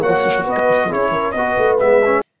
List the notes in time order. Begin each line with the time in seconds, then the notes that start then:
0.00 A#3 F#4 C#5 F#5
0.44 B3 B4 D#5
0.88 C#4 E4 G#4 C#5
1.12 A#4
1.31 B3 F#4 B4 D#5
1.57 A3
1.78 G#3 B3 E5
2.05 C#4